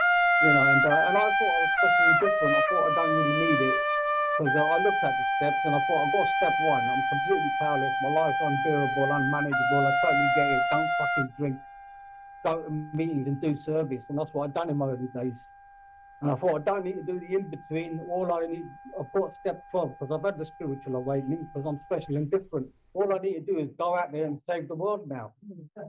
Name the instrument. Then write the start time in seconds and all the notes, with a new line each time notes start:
trumpet
0.00 F5
0.89 G5
1.77 F5
2.23 D#5
2.66 D5
4.44 G5
9.51 F5
11.27 G5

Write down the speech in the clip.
You know, and uh, and I thought I was special and different. I thought I don't really need it because I looked at the steps and I thought I've got step one. I'm completely powerless. My life's unbearable, unmanageable. I totally get it. Don't fucking drink. Go to meetings and do service, and that's what I've done in my early days. And I thought, I don't need to do the in between. All I need, I've got step 12 because I've had the spiritual awakening because I'm special and different. All I need to do is go out there and save the world now.